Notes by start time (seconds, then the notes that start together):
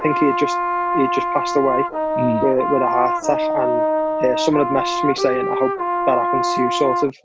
0.00 F4
1.92 D#4
2.58 F4
3.23 D#4
4.51 F4
5.17 G4
5.78 F4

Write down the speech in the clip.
think he had just he had just passed away Mm. with, with a heart attack, and uh, someone had messaged me saying, "I hope that happens to you," sort of